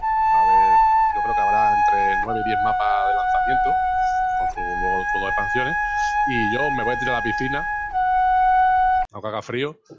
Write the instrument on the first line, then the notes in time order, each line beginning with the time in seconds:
flute
0.00 A5
1.12 G#5
2.26 F#5
4.55 G#5
7.91 F#5